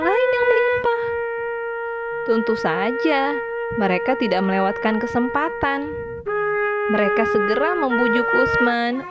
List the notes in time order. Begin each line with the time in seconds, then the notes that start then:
0.00 B4
0.83 A#4
6.26 G#4
7.89 A#4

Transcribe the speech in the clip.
lain yang melimpah. Tentu saja, mereka tidak melewatkan kesempatan. Mereka segera membujuk Usman